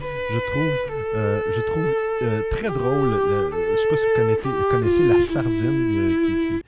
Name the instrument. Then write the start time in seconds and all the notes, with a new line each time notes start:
viola
0.00 B4
0.88 A4
2.67 G4
3.52 A4
4.44 G4
4.82 F4
5.29 E4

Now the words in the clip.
je, trouve, euh, je trouve euh, très drôle, euh, je sais pas si vous connaissez, la sardine, euh, qui,